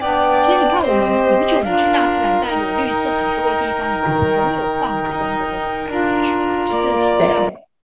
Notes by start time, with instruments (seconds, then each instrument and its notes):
0.00 double bass B3, saxophone D4, violin D5, flute G5
0.81 double bass C4, saxophone G4, violin C5, flute D#5
1.62 double bass D4, saxophone F4, violin A#4, flute F5
2.42 double bass D#4, saxophone D#4, flute G5
4.06 double bass D#3
5.11 double bass D#4
5.88 double bass D4, saxophone F4, flute A#5
6.69 double bass A#3, violin D5